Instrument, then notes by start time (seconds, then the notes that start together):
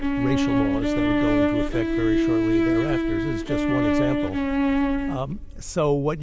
viola
0.00 C#4
0.82 D4
1.72 E4
3.47 D4
4.32 C#4